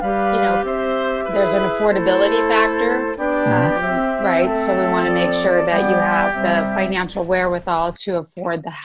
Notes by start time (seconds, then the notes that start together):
0.00 G3 G4 B4 F5
0.62 C4 C5 E5
1.24 E4 B4
1.31 G#4
1.89 A3 E4 A4 C5
3.15 B3 D4 G4 D5
3.80 C4 E5
4.43 A3 A4
5.04 F3 D5
5.68 G3 B3 G4
6.31 C3 G3 E5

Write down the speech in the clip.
you know, there's an affordability factor, mm-hmm. um, right? So we want to make sure that you have the financial wherewithal to afford the